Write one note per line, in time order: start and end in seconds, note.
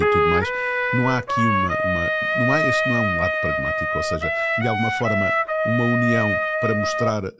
0.00 0.41 G#4
0.41 1.25 B4
1.27 1.69 C#5
1.69 4.20 D#5
4.21 4.61 E5
4.61 5.03 F#5
5.03 5.45 E5
5.47 7.14 D#5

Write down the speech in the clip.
e tudo mais. Não há aqui uma, uma, não há, este não é um lado pragmático, ou seja, de alguma forma, uma união para mostrar,